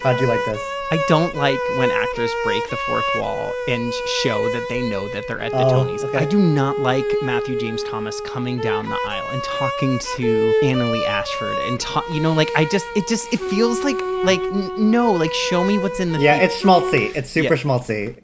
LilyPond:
\new Staff \with { instrumentName = "violin" } { \time 4/4 \tempo 4 = 112 b'4 cis''4. b'4. | ais'4 cis''4 b'2~ | b'2 gis'2~ | gis'1 |
a'8 b'8 cis''4.~ cis''16 b'16 a'4 | d''4 cis''4 ais'2~ | ais'4 fis'2. | b'2 ais'4 fis'4 | }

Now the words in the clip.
How'd you like this? I don't like when actors break the fourth wall and show that they know that they're at the Oh, Tonys. okay. I do not like Matthew James Thomas coming down the aisle and talking to Annaleigh Ashford and talk. You know, like I just it just it feels like like n- no, like show me what's in the Yeah, it's schmaltzy. It's super Yeah. schmaltzy.